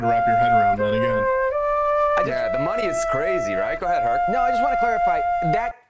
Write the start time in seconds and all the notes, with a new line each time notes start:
0.00 F5
0.77 C5
1.51 D5
2.28 E5
3.82 F5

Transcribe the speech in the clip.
to wrap your head around man again. Just, yeah the money is crazy right? Go ahead herc. No i just want to clarify that